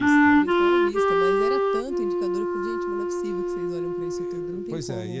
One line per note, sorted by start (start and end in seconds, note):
0.00 0.45 D4
0.45 0.91 F4
0.92 1.83 G4
1.83 5.06 F4